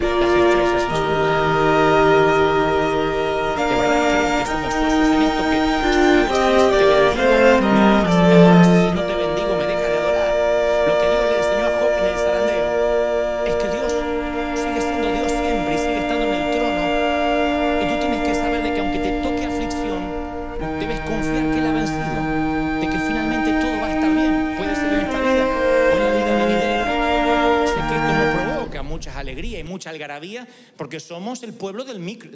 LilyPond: <<
  \new Staff \with { instrumentName = "violin" } { \time 4/4 \tempo 4 = 67 d''4 dis''2. | f''4 g''2. | f''8 dis''8 d''8 dis''8 d''2~ | d''1 |
f''1~ | f''2. g''4~ | g''1~ | g''4 f''2 g''4 | }
  \new Staff \with { instrumentName = "violin" } { \time 4/4 ais'1~ | ais'2. dis''8 d''8 | c''8 ais'8 a'4 ais'2~ | ais'1~ |
ais'1~ | ais'1~ | ais'1 | c''2 ais'2 | }
  \new Staff \with { instrumentName = "viola" } { \time 4/4 f'4 g'2. | d'4 dis'4. f'8 g'4 | c'4 f'2.~ | f'2.~ f'8 d'8~ |
d'1~ | d'2. dis'4~ | dis'1~ | dis'2 d'4 ais4 | }
  \new Staff \with { instrumentName = "cello" } { \time 4/4 ais4 dis2. | ais4 dis'4. d'8 c'8 ais8 | a8 g8 f4 ais2~ | ais1~ |
ais1~ | ais2. dis4~ | dis2 dis'4. d'8 | c'8 ais8 gis4 ais4 dis4 | }
>>